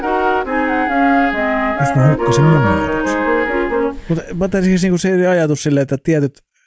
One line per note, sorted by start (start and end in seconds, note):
0.00 0.44 D#4
0.00 0.46 F#4
0.00 0.44 A#4
0.00 0.43 F#5
0.44 0.87 C4
0.44 0.89 D#4
0.44 2.17 G#4
0.44 0.67 G#5
0.67 0.88 F#5
0.88 1.31 C#4
0.88 1.32 C#4
0.88 1.31 F5
1.32 1.75 G#3
1.32 1.75 C4
1.32 1.76 D#5
1.75 1.96 C#4
1.75 1.93 F5
1.93 2.17 C4
1.93 2.16 D#4
1.93 2.14 D#5
2.16 2.40 A#3
2.16 2.60 F4
2.16 3.03 A#4
2.16 3.03 C#5
2.40 2.61 G#3
2.61 2.83 G3
2.61 3.48 D#4
2.85 3.05 D#3
3.03 3.25 G#3
3.03 3.90 G#4
3.03 3.44 C5
3.25 3.46 A#3
3.44 3.68 C#4
3.44 3.71 F4
3.44 3.65 A#4
3.68 3.90 A#3
3.68 3.92 C#4
3.68 3.81 C5
3.81 3.92 C#5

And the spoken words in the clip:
että mä hukkasin mun ajatuksen. Mutta mutta siis niin se ajatus silleen, että tietyt